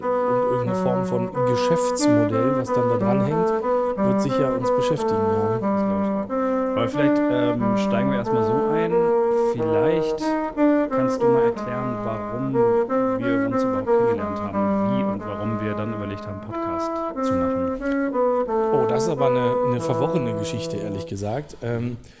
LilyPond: \new Staff \with { instrumentName = "bassoon" } { \time 4/4 \tempo 4 = 91 b4 fis4 b4 d'8 c'8 | b8 g8 a8 b8 g8 c'8 b8 a8~ | a8 g4 c'4 d'4 g8~ | g8 a4 ais4 dis4 dis'8 |
d'8 c'8 ais8 gis4. ais8 c'8 | cis'8 c'8 ais8 gis8 g4 gis4~ | gis4 e'4 c'4 cis'8 b8 | a4 b4 e2 | }